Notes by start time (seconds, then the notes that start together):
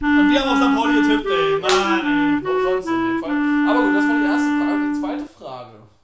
0.01 D4
0.42 C#4
0.81 D4
1.23 G4
1.61 F#4
1.83 E4
2.01 D4
2.41 F#4
2.82 E4
3.25 D4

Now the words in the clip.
Und wir haben auf St. Pauli getippt, ey. Mann, ey. Umsonst in dem Fall. Aber gut, das war die erste Frage. Die zweite Frage,